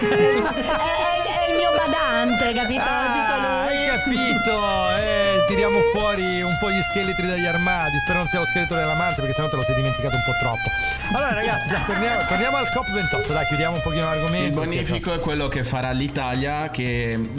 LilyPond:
\new Staff \with { instrumentName = "violin" } { \time 4/4 \tempo 4 = 131 gis'4 dis''2 d''4 | dis''4 f''8 fis''8 gis''2 | fis''4 f''4 dis''4 d''4 | ais'4 dis''8 f''2~ f''8 |
g''4 gis''4 g''4 f''4 | dis''2 f''4 g''4 | gis''2 f''2 | fis''4 f''4 dis''2 | }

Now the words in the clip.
è, è- è il mio badante, capito? Ah, Ci sono lui. hai capito? Eh, tiriamo fuori un po' gli scheletri dagli armadi. Spero non sia lo scheletro dell'amante, perché sennò te lo sei dimenticato un po' troppo. Allora, ragazzi, dai, torniamo, torniamo al COP28. Dai, chiudiamo un pochino l'argomento. Il bonifico è quello che farà l'Italia, che